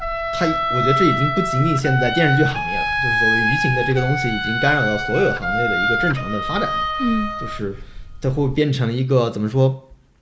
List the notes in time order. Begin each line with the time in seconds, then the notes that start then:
0.00 E5
1.83 F#5
2.54 G#5
3.95 F#5
5.41 F5
6.15 D#5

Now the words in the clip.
它我觉得这已经不仅仅现在电视剧行业了，就是所谓舆情的这个东西已经干扰到所有行业的一个正常的发展了。嗯就是它会变成一个怎么说？